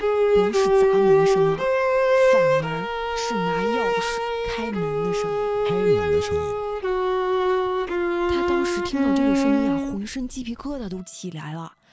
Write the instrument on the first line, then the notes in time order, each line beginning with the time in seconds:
violin
0.00 G#4
0.53 G4
1.57 C5
2.62 A#4
4.73 G#4
6.82 F#4
7.89 F4
8.91 C#4